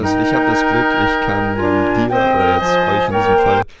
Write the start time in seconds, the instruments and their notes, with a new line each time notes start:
0.00 clarinet D#4, bassoon D#4, oboe A#4, flute G5
1.55 clarinet F4, flute G#5
1.61 bassoon D4
2.08 bassoon C4, clarinet C5, oboe D#5, flute G5
2.36 clarinet A#4
2.58 bassoon F3, clarinet C5, flute G#5
3.09 bassoon A#3, clarinet A#4, oboe C#5, flute G5
3.37 oboe C5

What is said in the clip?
das, ich hab das Glück, ich kann ähm, dir oder jetzt euch in diesem Fall